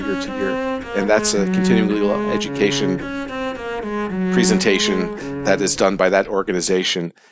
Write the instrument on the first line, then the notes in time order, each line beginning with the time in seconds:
cello
0.00 C#4
0.27 C4
0.82 A#3
1.07 G#3
1.36 F#3
1.92 G#3
2.44 C#3
3.01 C#4
3.29 C4
3.55 A#3
3.83 G#3
4.10 F#3
4.62 G#3
5.20 C#3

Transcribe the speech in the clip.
year to year. And that's a continuing legal education presentation that is done by that organization